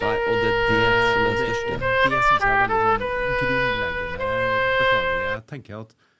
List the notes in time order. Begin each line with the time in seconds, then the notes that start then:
0.00 A#4
1.81 C5
2.09 D5
2.40 G4
2.68 A4
3.00 B4
4.18 C5